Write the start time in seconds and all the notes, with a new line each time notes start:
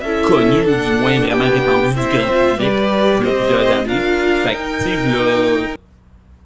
0.00 C#4 E4 A4 E5
0.65 D4 F#5
1.30 B3 G4 G5
1.92 C4 E4 C5 E5
2.30 F4
2.57 G3 G4 B4 D5
3.22 C4 C5 D#5
3.85 D4 F4 A#4 F5
4.50 D#4 G5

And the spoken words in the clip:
connu ou du moins vraiment répandu du grand public, v'là plusieurs années. Fait que, tu sais, v'là.